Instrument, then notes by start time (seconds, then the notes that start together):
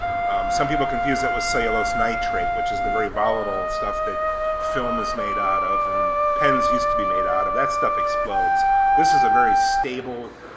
flute
0.00 F5
3.13 D#5
5.17 D5
8.29 G5